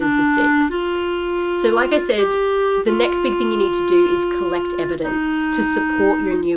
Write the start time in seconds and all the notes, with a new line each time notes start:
0.00 D4
0.69 F4
2.16 G4
2.85 F4
5.01 D#4